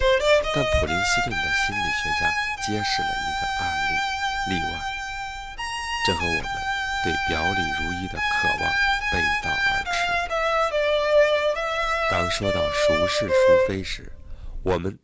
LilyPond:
\new Staff \with { instrumentName = "violin" } { \time 4/4 \tempo 4 = 140 c''8 d''8 dis''4 f''4 g''4 | gis''2 g''2~ | g''1~ | g''4 ais''4. gis''8 g''4~ |
g''2. gis''4 | g''4 gis''4 g''4 f''4 | e''4 d''2 e''4~ | e''4 d''2 c''4 | }